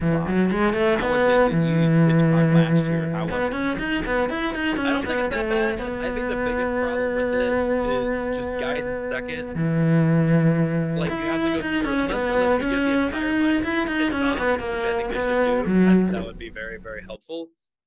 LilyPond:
\new Staff \with { instrumentName = "cello" } { \time 4/4 \tempo 4 = 119 e8 fis8 gis8 a8 b4 e4~ | e2~ e8 b8 cis'8 dis'8 | b8 e'8 dis'8 cis'8 b8 a4 b8~ | b1~ |
b2. e4~ | e2 e'4 dis'8 cis'8 | b4 cis'4 dis'4 e'8 dis'8 | cis'8 b8 ais4 b4 fis4 | }